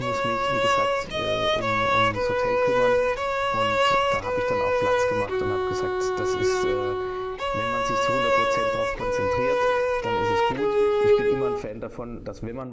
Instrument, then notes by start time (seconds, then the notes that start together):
violin
0.00 C#5
1.10 D#5
1.60 C#5
2.14 B4
3.16 C#5
4.22 B4
5.28 F#4
7.38 C#5
8.99 B4
10.02 A#4
10.56 G#4